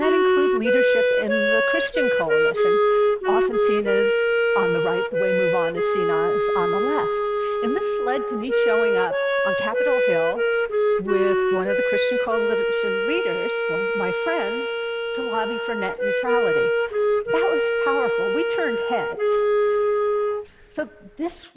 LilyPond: \new Staff \with { instrumentName = "clarinet" } { \time 4/4 \tempo 4 = 94 fis'4 b'4 cis''4 b'8 ais'8 | gis'4 fis'8 gis'8 ais'2 | b'4 gis'2.~ | gis'4~ gis'16 ais'4 cis''4 b'8.~ |
b'16 ais'8 gis'8 fis'4 b'4 ais'8.~ | ais'1~ | ais'4 b'8 ais'4 gis'8 ais'4~ | ais'2 gis'2 | }